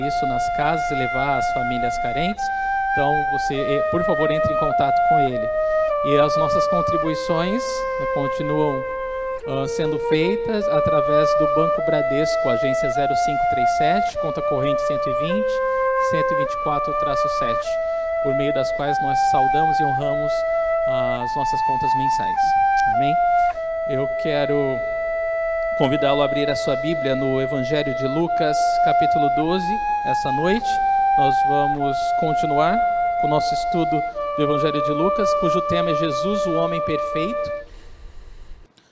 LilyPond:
\new Staff \with { instrumentName = "flute" } { \time 4/4 \tempo 4 = 51 f''2 g''4 dis''4 | f''8 dis''8 d''4 c''2 | ais'4 d''4 e''4 f''4 | d''4 c''4 d''4 e''4 |
g''4 e''4 a''4 g''8 f''8 | e''1 | f''4 gis''4 g''4 f''4~ | f''4 d''2. | }